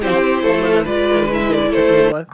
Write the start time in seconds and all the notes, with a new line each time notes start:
0.01 C4 E4 G4 C5
0.42 A3 A4
0.83 G#3 F4 B4 D5
1.30 E4 E5
1.52 D5
1.70 A3 A4 C5